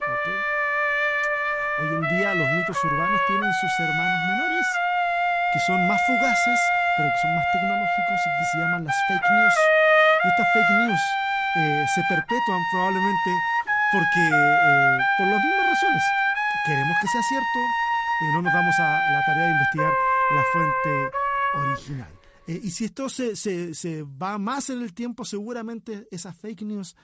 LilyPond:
\new Staff \with { instrumentName = "trumpet" } { \time 4/4 \tempo 4 = 88 d''2. e''4 | cis''4 fis''2 f''4~ | f''1~ | f''4 g''8 f''8 dis''4 f''4 |
g''2 ais''2 | gis''4 f''4 g''2 | gis''4 ais''2 g''4~ | g''4 c''2 cis''4 | }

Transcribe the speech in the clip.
¿ok? Hoy en día los mitos urbanos tienen sus hermanos menores que son más fugaces, pero que son más tecnológicos y que se llaman las fake news. Y estas fake news eh, se perpetúan probablemente porque, eh, por las mismas razones. Queremos que sea cierto, eh, no nos damos a la tarea de investigar la fuente original. y si esto se, se, se, va más en el tiempo, seguramente esas fake news